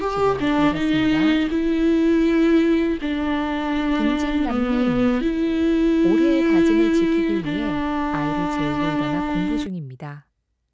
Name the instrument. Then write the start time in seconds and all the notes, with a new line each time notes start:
viola
0.00 G4
0.40 D4
0.74 D#4
1.50 E4
3.01 D4
4.48 B3
5.21 E4
7.44 D4